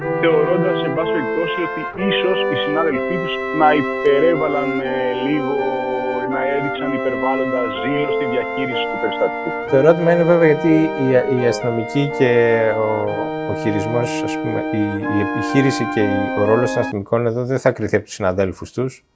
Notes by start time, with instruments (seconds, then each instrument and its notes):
0.00 tuba E3, trombone B3, horn E4, trumpet G4
0.95 tuba A3, trombone A3, trumpet C5
1.46 trombone F4, horn A4
1.92 tuba G3, trombone B3, horn G4, trumpet D5
2.90 trombone C4, tuba C4, trumpet E5
4.33 trumpet F5
4.83 tuba B3, trombone D4, trumpet G5
5.31 trombone C4
5.58 trombone D4
6.30 trumpet F5
6.76 tuba C4, trombone C4, trumpet E5
7.73 tuba A3, horn A4, trumpet F5
8.68 tuba A#3, trombone D4, horn A#4
9.67 tuba D#3, trombone D#4, trumpet G5
10.15 tuba F3
10.67 tuba G3
11.14 tuba G#3, trumpet F#5
11.37 horn C5, trumpet G5
11.59 tuba A#3, horn A#4, trumpet F5
12.08 trombone D4
13.05 tuba D#3, trombone D#4, trumpet G5
14.04 tuba D#4
14.99 tuba D4, trombone F4, trumpet G#5
15.49 trumpet G5
15.97 tuba C4, trombone D#4, horn C5
16.46 trumpet G#5